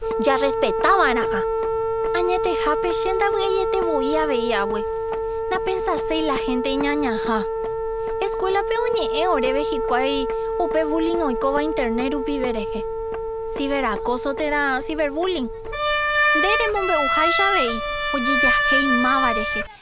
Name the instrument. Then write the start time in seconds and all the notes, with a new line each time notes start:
oboe
0.01 A4
15.72 D5
16.75 E5
17.67 D5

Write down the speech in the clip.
Ja respetáva'arãha. Añetehápe che ndavy'aietevoi avei abue. Napensaséi la gente iñañaha. Escuelape oñe'ẽ oréve hikuái upe bullying oikóva internet rupive rehe. Ciberacoso térã ciberbullying. Nde remombe'uháicha avei ojejahéi máva rehe,